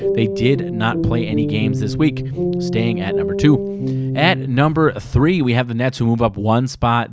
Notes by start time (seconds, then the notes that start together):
0.00 G3
0.54 F3
0.90 E3
1.29 D3
1.59 C3
2.36 F3
3.07 G3
3.79 C3